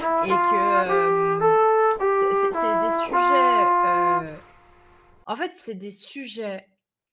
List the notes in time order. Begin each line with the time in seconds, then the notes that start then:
0.00 E4
0.29 F4
0.88 G4
1.40 A4
2.00 G4
2.53 E4
3.12 F4